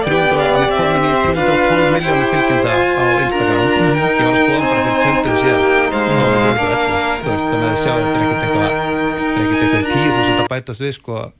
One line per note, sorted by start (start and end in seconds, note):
0.00 0.68 B3
0.00 1.35 G4
0.00 0.98 D5
0.00 0.37 G5
0.38 0.54 F5
0.54 0.70 F#5
0.69 1.34 C4
0.69 1.34 E5
1.05 1.35 C5
1.34 2.00 D4
1.34 2.00 F4
1.34 2.00 B4
1.34 1.99 F5
1.99 2.66 E4
1.99 2.67 G4
1.99 3.30 C5
1.99 2.64 G5
2.65 3.32 F4
2.65 3.95 F4
2.65 3.30 G#5
3.30 3.97 D4
3.30 4.59 A#4
3.30 3.94 A#5
3.94 6.54 D#4
3.94 4.59 D#4
3.94 4.58 G5
4.58 5.24 C4
4.58 5.24 C5
4.58 5.23 G#5
5.26 5.92 A#3
5.26 5.89 G4
5.26 5.91 G5
5.89 6.56 G#3
5.89 6.55 C5
5.89 7.22 F5
6.54 7.21 A#3
6.54 7.19 D4
6.54 10.47 A#4
7.21 9.17 D#3
7.21 9.83 D#4
7.21 9.51 G5
9.18 9.81 D#4
9.51 9.84 G#5
9.81 10.46 D4
9.81 10.47 F4
9.81 10.47 A#5